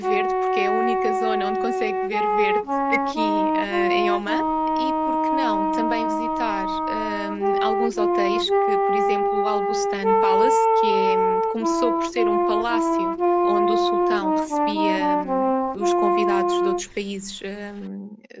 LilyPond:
\new Staff \with { instrumentName = "saxophone" } { \time 4/4 \tempo 4 = 114 fis'1 | gis'4 cis'4 dis'4 f'4 | dis'1~ | dis'2 g'4 f'4 |
g'2. a'4~ | a'2 e'4 f'4 | e'4 f'2 dis'8 d'8 | dis'8 d'8 c'4 f'2 | }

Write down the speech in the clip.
verde, porque é a única zona onde consegue ver verde aqui uh, em Oman e por que não também visitar um, alguns hotéis que, por exemplo, o Al Bustan Palace, que é, começou por ser um palácio onde o sultão recebia um, os convidados de outros países um,